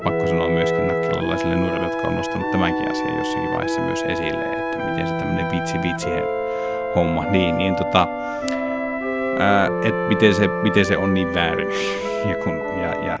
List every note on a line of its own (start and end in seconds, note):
0.00 1.19 E3
0.00 1.24 B3
0.00 1.20 G#4
0.00 1.20 E5
1.19 2.38 E4
1.19 2.41 E4
1.19 5.99 B4
1.19 2.39 G#5
2.38 3.58 D#4
2.38 3.61 F#4
2.38 3.59 A5
3.60 4.81 E4
3.60 7.21 E4
3.60 4.79 G#5
4.79 6.00 E3
4.79 5.99 G5
5.99 7.20 A3
5.99 7.19 C5
5.99 8.41 F5
7.20 8.40 B3
7.20 8.43 D4
7.20 9.02 D5
8.41 9.61 C4
8.41 9.00 E4
8.41 9.61 E5
9.00 9.60 G4
9.00 10.83 C5
9.61 10.81 F3
9.61 10.82 A4
9.61 12.01 D5
10.81 11.99 G3
10.81 11.99 G4
10.81 13.17 B4
11.99 13.17 G#3
11.99 12.59 E4
11.99 13.17 E5
12.62 13.17 D4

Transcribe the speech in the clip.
pakko sanoa myöskin nakkilalaisille nuorille, jotka on nostanut tämänkin asian jossakin vaiheessa myös esille, että miten se tämmöinen vitsi-vitsi-homma, niin, niin tota, että miten se, miten se on niin väärin ja, kun, ja, ja